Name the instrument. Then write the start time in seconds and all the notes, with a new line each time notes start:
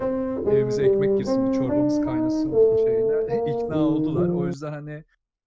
tuba
0.00 C4
0.45 G#3
0.81 G3
1.26 C4
1.68 D4
2.05 D#4
2.51 A3
3.29 A#3
3.71 D#3
4.15 F3